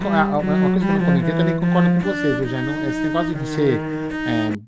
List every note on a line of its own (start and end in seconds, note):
0.00 0.39 G3
0.42 0.82 F#3
0.82 1.00 G3
1.00 1.20 F3
1.21 1.60 E3
1.60 2.00 F3
2.02 2.43 D4
2.43 3.34 D#4
3.34 4.10 D#3
4.10 4.50 D#4